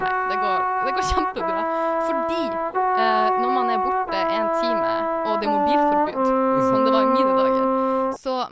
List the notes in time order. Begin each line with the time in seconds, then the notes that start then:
0.00 F#4
1.38 E4
2.74 F#4
4.07 E4
5.44 D4
6.12 C4